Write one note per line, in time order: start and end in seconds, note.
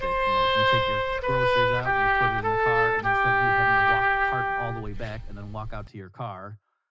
0.00 1.21 C5
1.22 1.82 B4
1.83 2.43 G4
2.43 3.03 A4
3.03 4.85 G4